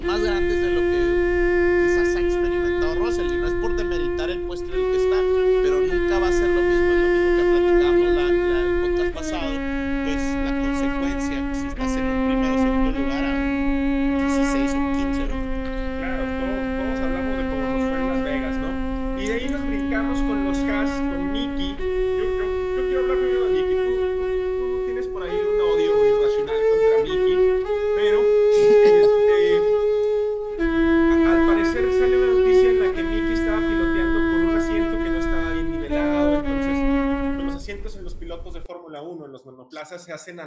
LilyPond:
\new Staff \with { instrumentName = "viola" } { \time 4/4 \tempo 4 = 51 f'1 | fis'4 f'2~ f'8. dis'16 | cis'2 c'4 cis'4~ | cis'4 c'2.~ |
c'8 cis'2 fis'4.~ | fis'4. gis'4 a'8 fis'8 gis'8~ | gis'2 e'4 fis'4 | e'2~ e'8 d'8 cis'4 | }